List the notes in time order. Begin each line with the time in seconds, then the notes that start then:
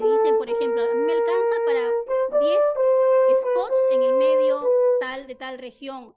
0.00 A4
0.47 A#4
2.07 C5
2.32 D5
2.75 C5
3.42 B4
3.69 C5
4.61 B4